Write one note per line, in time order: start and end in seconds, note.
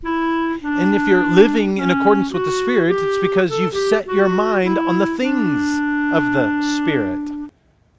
0.02 0.60 E4
0.60 1.74 D4
1.74 2.31 C#4
2.31 2.86 F#4
2.86 3.44 G4
3.48 3.72 A4
3.72 4.01 G4
4.05 4.61 F#4
4.61 5.19 E4
5.20 7.49 D4